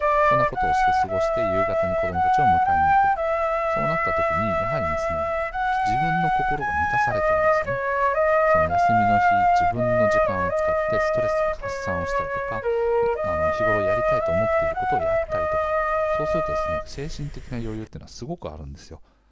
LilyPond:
\new Staff \with { instrumentName = "flute" } { \time 4/4 \tempo 4 = 114 d''4 fis''4 e''2 | fis''4 g''4 e''2~ | e''2~ e''8 fis''4.~ | fis''8 gis''4 dis''4 cis''4 dis''8~ |
dis''8 f''2 dis''4 cis''8 | dis''2 cis''2 | ais'4 dis''2 e''4 | fis''8 e''8 dis''2. | }